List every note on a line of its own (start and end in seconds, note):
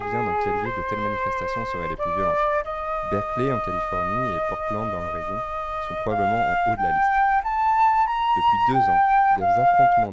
0.00 0.64 G#4
0.64 1.96 C5
1.98 2.63 D5
2.64 6.10 D#5
6.10 6.76 F5
6.76 7.42 G5
7.43 8.06 A5
8.06 8.72 A#5
8.73 9.39 G5
9.40 10.05 F5